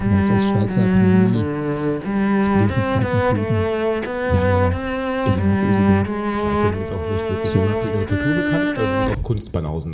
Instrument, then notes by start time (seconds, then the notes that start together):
cello
0.00 G3
0.69 F#3
1.33 D3
2.04 G3
2.69 C4
3.02 B3
3.35 A3
4.05 B3
4.72 C4
5.37 G3
6.05 G#3
6.73 A3
8.08 D4
8.75 C4